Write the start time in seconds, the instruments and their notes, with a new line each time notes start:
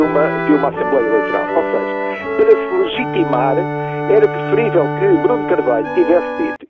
0.00 tuba E3, trombone E4, horn G4, trumpet B4
0.72 tuba F#3, trombone D4, horn A4, trumpet D5
1.45 tuba G3, horn B4, trumpet E5
2.19 tuba A3, trombone C#4, horn A4
2.93 tuba D3, trombone D4, trumpet F#5
5.12 tuba D4
5.83 tuba B3, horn B4, trumpet G#5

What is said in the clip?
uma, de uma Assembleia Eleitoral. Ou seja, para se legitimar, era preferível que Bruno Carvalho tivesse dito: